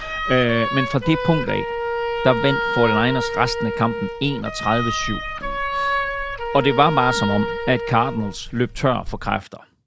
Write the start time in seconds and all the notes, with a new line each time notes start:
0.00 D#5
0.47 C#5
1.01 B4
1.47 A#4
4.44 D#5
5.41 C#5
6.38 A#4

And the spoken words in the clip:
Øh, men fra det punkt af, der vandt 49ers resten af kampen 31-7. Og det var bare som om, at Cardinals løb tør for kræfter.